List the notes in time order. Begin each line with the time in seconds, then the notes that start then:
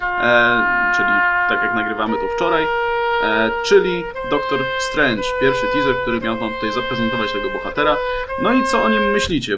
0.00 F4
2.07 A#4
4.14 C5
5.16 B4
6.21 C5
7.75 B4
8.28 C5